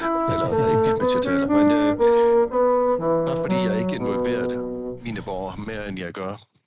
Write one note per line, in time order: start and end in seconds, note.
0.00 0.49 E4
0.49 0.98 A3
0.98 1.23 B3
1.23 1.47 C#4
1.47 1.97 D4
1.98 2.47 A#3
2.50 2.98 B3
2.98 3.47 E3
3.47 3.96 F#3
3.96 4.96 B2